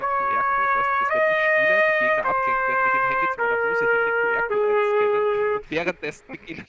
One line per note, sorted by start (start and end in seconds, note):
0.00 1.09 C#5
1.09 2.22 D#5
2.23 3.37 C5
3.38 4.50 A#4
4.50 5.63 G#4